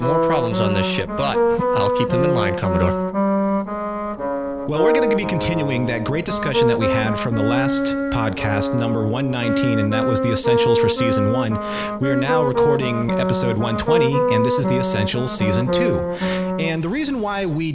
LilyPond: \new Staff \with { instrumentName = "bassoon" } { \time 4/4 \tempo 4 = 115 e4 fis4 gis8 ais8 b4 | f4 fis4 g4 gis4 | cis4 dis4 gis,2 | gis8 ais8 c'8 gis8 cis'2 |
cis2 cis'4 c'4 | ais4 c'4 gis4 cis'8 b8 | ais8 gis8 fis4 gis8 ais8 b4 | fis4 gis8 fis8 f4 fis4 | }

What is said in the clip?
more problems on this ship, but I'll keep them in line, Commodore. Well, we're going to be continuing that great discussion that we had from the last podcast, number 119, and that was the essentials for season one. We are now recording episode 120, and this is the essentials season two. And the reason why we